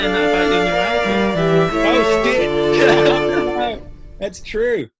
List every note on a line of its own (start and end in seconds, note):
0.00 0.67 D4
0.00 0.67 A4
0.00 1.69 D5
0.00 1.36 F5
0.69 1.03 A#3
0.69 1.36 A#4
1.04 1.34 G3
1.34 1.68 E3
1.34 1.69 G4
1.34 2.37 E5
1.70 2.37 A3
1.70 2.03 E4
1.70 2.33 C#5
2.03 2.20 A4
2.20 2.36 G4
2.33 3.72 D3
2.33 3.71 F4
2.33 3.68 A4
2.33 3.72 D5